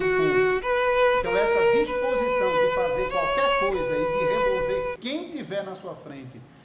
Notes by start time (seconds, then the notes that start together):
0.00 F#4
0.62 B4
1.24 A#4
1.86 B4
3.10 C#5
3.73 B4